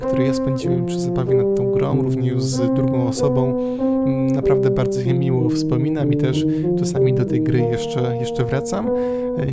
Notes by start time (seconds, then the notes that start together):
0.01 C4
0.63 F3
1.26 G3
1.90 C3
2.52 C4
3.17 B3
3.78 C4
4.41 G3
5.04 F3
5.35 D#3
6.00 D3
6.32 D#3
6.62 F3
6.94 G3
7.25 D#3
7.57 A#3
8.84 B3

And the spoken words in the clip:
które ja spędziłem przy zabawie nad tą grą, również z drugą osobą, naprawdę bardzo je miło wspominam i też czasami do tej gry jeszcze, jeszcze wracam. E,